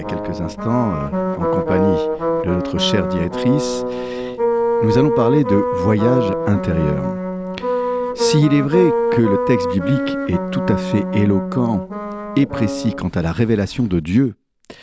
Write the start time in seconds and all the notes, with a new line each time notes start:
0.00 G#2
0.57 G#3
1.10 F#3
1.39 E3
1.64 D#3
2.18 E3
2.45 C#3
2.74 F#3
3.29 B2
4.37 A#3
5.42 B3
5.97 E3
6.52 F#3
7.59 B3
8.17 A#3
8.40 G#3
8.70 A#3
9.22 B3
9.77 C#4
10.30 F#3
11.89 G#3
12.48 C#3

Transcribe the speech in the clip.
a quelques instants, euh, en compagnie de notre chère directrice, nous allons parler de voyage intérieur. S'il est vrai que le texte biblique est tout à fait éloquent et précis quant à la révélation de Dieu